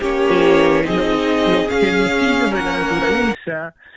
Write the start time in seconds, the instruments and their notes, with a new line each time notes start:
0.00 cello A#3, viola C#4, violin G4 C#5
0.83 cello C4, viola D#4, violin G#4 D#5
1.66 viola C#4, cello C#4, violin F5
2.51 cello A#3, violin A#4 F#5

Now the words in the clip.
eh, los los geniecillos de la naturaleza,